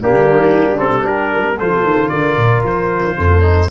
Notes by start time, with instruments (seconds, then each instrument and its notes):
0.01 tuba G3, trombone A#3, horn D4, trumpet G4
0.77 trombone C4, trumpet A4
1.02 trombone D4, horn G4, trumpet A#4
1.32 horn A#4
1.58 tuba F3, trombone F4, horn A4, trumpet C5
1.83 tuba D#3
2.08 tuba D3, horn A#4, trumpet D5
2.36 tuba A#2
2.63 tuba F3, trumpet C5
3.17 tuba F2, horn A4
3.42 trombone D#4